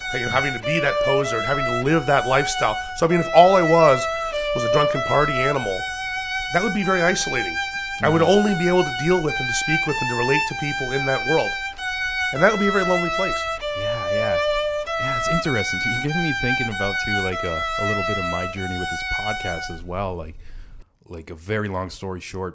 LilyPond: \new Staff \with { instrumentName = "violin" } { \time 4/4 \tempo 4 = 97 fis''4 d''4 e''4 fis''4~ | fis''4 e''2 d''4 | e''4 fis''2 g''4~ | g''4 fis''2 g''4 |
a''4 g''2 fis''4 | e''2 d''2 | e''4 fis''4 g''4 fis''4 | e''2 fis''2 | }